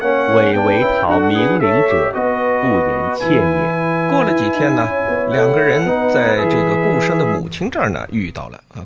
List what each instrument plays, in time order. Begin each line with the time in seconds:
0.00 tuba A#3, trombone C#4, horn C#5, trumpet F#5
0.53 tuba B3, trombone D4, horn B4, trumpet G5
0.80 tuba C#4, trombone E4
1.06 tuba D4, trombone F#4, horn A4, trumpet F#5
1.34 trombone G#4, horn B4
1.58 tuba A3, trombone A4, horn C#5, trumpet E5
1.88 trombone G4
2.13 tuba B3, trombone F#4, horn B4, trumpet D#5
3.18 tuba E3, trombone E4, trumpet G#5
4.26 tuba E4
4.53 tuba D#4
4.79 tuba C#4, horn C#5
5.08 tuba B3
5.30 tuba A3, trumpet F#5
5.84 tuba B3, trombone D#4, horn B4
6.36 tuba E3, trombone G#4, trumpet E5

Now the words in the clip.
委为讨明灵者。”勿言妾也。过了几天呢，两个人在这个顾生的母亲这儿呢遇到了啊。